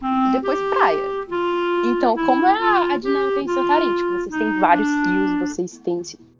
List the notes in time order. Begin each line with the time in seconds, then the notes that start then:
0.01 C4
0.42 G4
1.29 F4
2.13 E4
2.58 F4
3.02 G4
3.44 F4
4.28 D#4
4.69 D4